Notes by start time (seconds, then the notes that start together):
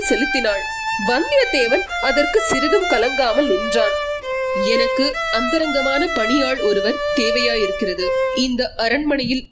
0.00 G5
0.45 A5
1.39 G5
1.89 F5
2.36 E5
2.81 F5
3.01 G5
3.27 D5
4.21 C5
5.13 E5
5.62 F5
6.06 E5
6.56 D5
7.99 C5